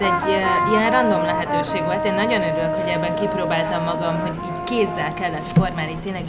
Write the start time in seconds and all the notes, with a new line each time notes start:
0.02 F4
0.21 D#4
0.43 F4
0.83 D#4
1.45 D4
1.67 D#4
4.36 F4